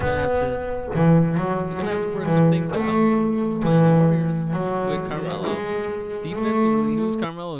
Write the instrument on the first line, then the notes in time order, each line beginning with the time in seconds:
double bass
0.00 B3
0.94 E3
1.37 F#3
1.82 G#3
2.25 E3
2.74 A3
3.62 E3
4.53 F#3
5.46 G#3
6.35 A3